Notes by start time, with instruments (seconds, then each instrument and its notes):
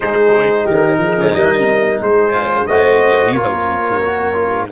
0.00 tuba G#3, trombone D#4, horn G#4, trumpet C5
0.64 tuba D#3, horn G4, trumpet A#4
0.97 tuba F3, horn G#4
1.33 tuba G3, horn A#4, trumpet D#5
2.00 tuba G#3, horn G#4, trumpet C5
2.32 trombone F4
2.66 tuba A3, trombone F#4, horn C5, trumpet D#5
3.32 tuba A#3, trombone F4, horn A#4, trumpet C#5
4.02 trombone F#4
4.33 trombone F4